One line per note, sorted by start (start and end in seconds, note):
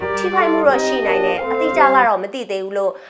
0.00 0.67 G3
0.00 0.33 G4
0.00 0.32 A#4
0.00 0.67 D5
0.33 0.67 F4
0.33 0.68 A4
0.67 1.02 C4
0.67 1.03 D#4
0.67 1.37 G4
0.67 1.37 D#5
1.03 1.37 A#3
1.03 1.37 D4
1.37 1.72 A3
1.37 2.06 C4
1.37 2.06 C5
1.37 2.06 F5
1.73 2.06 G3